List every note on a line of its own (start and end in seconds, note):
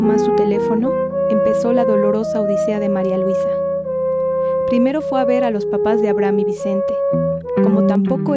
0.01 0.52 G#4
0.52 0.80 A#4
0.83 1.09 C5
1.09 1.63 C#5
1.63 2.18 C5
2.20 2.74 D#5
2.74 3.84 C#5
3.84 4.94 C5
4.96 5.51 C#5
5.51 6.56 G#4
6.56 7.39 C#5
7.43 7.70 B4
7.70 7.95 C#5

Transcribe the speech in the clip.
más su teléfono, empezó la dolorosa odisea de María Luisa. Primero fue a ver a los papás de Abraham y Vicente. Como tampoco